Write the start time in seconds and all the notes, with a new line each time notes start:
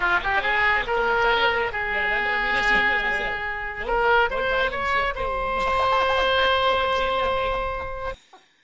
0.00 F4
0.23 G4
0.41 G#4
0.86 A#4
1.72 G#4
3.86 A#4
4.30 C5
4.71 C#5
5.15 C5